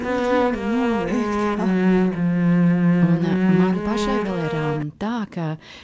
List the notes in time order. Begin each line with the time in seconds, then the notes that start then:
0.03 B3
0.54 A#3
1.10 G#3
1.58 F#3
2.14 F3
3.20 F#3
3.73 G#3
4.26 A#3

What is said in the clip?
To es nevaru noliegt, jā. Un man pašai vēl ir um, tā, ka